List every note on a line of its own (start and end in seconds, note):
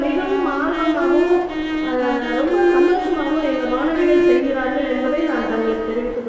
0.00 0.72 C#4
0.72 0.97 D#4
0.98 1.47 F4
1.49 1.98 D#4
1.99 2.22 C#4
2.22 2.46 D#4
2.48 2.96 F4
2.96 3.95 D#4
3.95 4.42 F4
4.42 6.14 D#4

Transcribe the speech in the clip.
மிகவும் ஆர்வமாகவும் ரொம்ப சந்தோஷமாகவும் எங்கள் மாணவிகள் செய்கிறார்கள் என்பதை நான் தங்களுக்கு தெரிவித்துக்